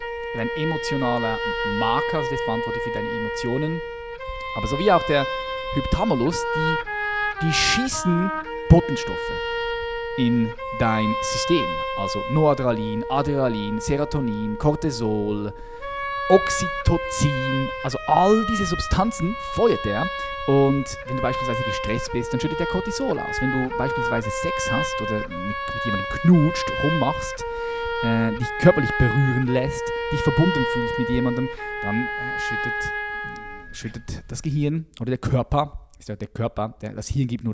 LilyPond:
\new Staff \with { instrumentName = "oboe" } { \time 4/4 \tempo 4 = 57 ais'1 | c''2 ais'8 gis'8 g'8 dis'8 | ais'2 c''2 | ais'2. cis''4 |
c''4 dis''4 cis''2 | c''4 ais'4 gis'8 ais'8 c''4 | cis''4 c''4 ais'4 gis'4 | ais'2 gis'2 | }